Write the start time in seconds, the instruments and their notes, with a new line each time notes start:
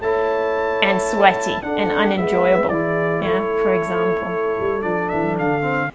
0.00 tuba A3, trombone E4, horn C#5, trumpet A5
1.62 tuba D4, trombone D4, horn A4, trumpet F#5
2.15 tuba G#3, trombone B3, horn B4, trumpet E5
2.68 tuba E3, trombone E4, horn G#4, trumpet D5
3.22 tuba A3, horn A4, trumpet C#5
4.59 tuba G3
4.80 tuba F3, trombone D4, trumpet D5
5.08 tuba E3, trumpet E5
5.38 tuba D3, trumpet F5
5.61 trombone C4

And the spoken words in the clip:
and sweaty and unenjoyable. Yeah, for example. Yeah.